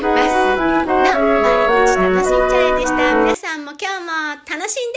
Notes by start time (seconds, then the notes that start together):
0.00 D#4 G#4 B4 F#5
0.30 F#4
0.55 E4 G#5
0.84 D#4 F#4 C5 F#5
1.12 C#4 G#4 C#5 E5
1.42 B3
1.66 A#3 F#4 F#5
1.95 F#3 E5
2.13 F#5
2.24 B3 B4 D#5
2.80 D#4 F#4 B4
3.09 A3